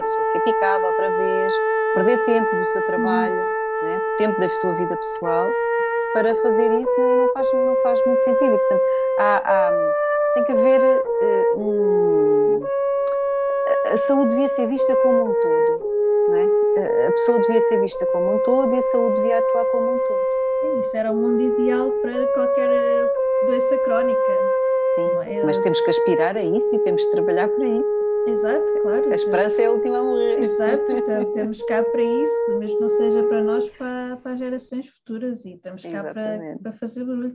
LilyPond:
\new Staff \with { instrumentName = "horn" } { \time 4/4 \tempo 4 = 57 a'1~ | a'4 ais'4 a'8 b'8 c''4~ | c''4 d''4 c''8 ais'8 gis'4 | cis''2 c''8 ais'8 gis'4 |
ais'4 c''2. | gis'4 cis''4 c''2 | ais'4 gis'2.~ | gis'2 ais'4 gis'4 | }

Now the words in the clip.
a pessoa ser picada outra vez, perder tempo do seu uhum. trabalho, não é? tempo da sua vida pessoal para fazer isso e não faz, não faz muito sentido. E, portanto, há, há tem que haver uh, um. A saúde devia ser vista como um todo, não é? A pessoa devia ser vista como um todo e a saúde devia atuar como um todo. Sim, isso era o mundo ideal para qualquer eh, doença crónica. Sim, é? mas temos que aspirar a isso e temos que trabalhar para isso. Exato, claro. A esperança é a última a morrer. Exato, então, temos cá para isso, mesmo que não seja para nós, para, para as gerações futuras e estamos cá para, para fazer barulho.